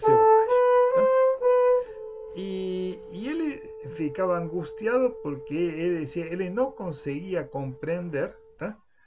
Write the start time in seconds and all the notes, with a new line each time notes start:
0.02 A4
0.47 B4
0.91 C5
1.40 B4
1.85 A4